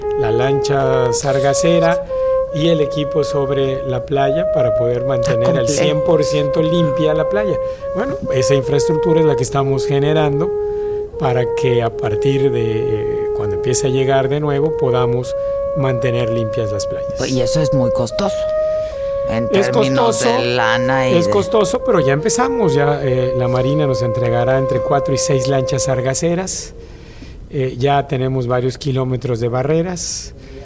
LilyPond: \new Staff \with { instrumentName = "horn" } { \time 4/4 \tempo 4 = 73 gis'4 ais'8 cis''4 c''8 cis''4~ | cis''4 dis''4 cis''4 c''4~ | c''4. cis''8 c''8 ais'4 gis'8~ | gis'4. ais'4 gis'4.~ |
gis'4. ais'4 cis''4.~ | cis''4 c''4 dis''4 cis''4~ | cis''4 c''4 cis''8 c''8 ais'4 | c''1 | }